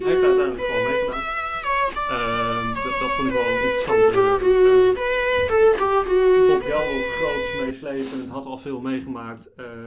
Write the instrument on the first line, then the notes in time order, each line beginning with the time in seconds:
viola
0.00 F#4
0.58 B4
1.12 E5
1.63 C#5
1.95 D5
2.75 C#5
3.29 B4
3.88 A4
4.13 G4
4.40 F#4
4.96 B4
5.48 A4
5.78 G4
6.05 F#4
6.61 B4